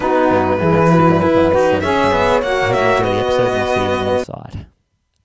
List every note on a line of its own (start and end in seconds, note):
0.00 0.57 B3
0.00 0.58 D#4
0.00 0.60 F#4
0.00 1.80 B4
0.60 1.21 E3
0.60 1.50 E4
0.60 0.90 G#4
0.90 1.21 F#4
1.21 1.51 E4
1.21 1.81 B4
1.50 1.83 D#4
1.50 1.81 F#4
1.80 2.11 C#4
1.80 2.43 G#4
1.80 3.01 C#5
1.80 2.40 E5
2.11 2.41 B3
2.42 3.02 A#3
2.42 4.24 F#4
2.42 2.72 F#5
2.72 3.03 E5
3.01 4.24 B3
3.01 4.23 B4
3.01 4.24 D#5